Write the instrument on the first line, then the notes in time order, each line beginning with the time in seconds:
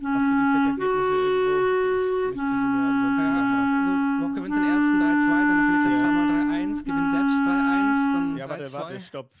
clarinet
0.00 C#4
0.77 F#4
2.34 C#4
4.47 D4
6.85 C#4